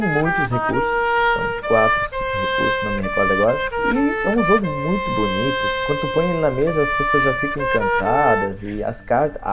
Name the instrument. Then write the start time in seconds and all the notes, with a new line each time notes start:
oboe
0.00 G#4
0.24 G4
0.51 D#4
0.72 A#4
1.62 D5
2.11 C5
3.02 D5
3.47 C5
3.71 A#4
3.94 A4
4.37 D5
4.63 C5
6.65 D5
7.58 C5
7.79 A#4
8.04 A4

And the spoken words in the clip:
muitos recursos, são quatro, cinco recursos, não me recordo agora. E é um jogo muito bonito. Quando tu põe ele na mesa, as pessoas já ficam encantadas e as cartas, a